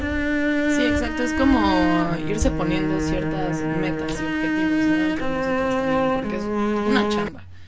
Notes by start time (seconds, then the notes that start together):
0.00 D4
1.03 D#4
2.08 D#3
4.14 D#4
5.19 C4
6.23 G#3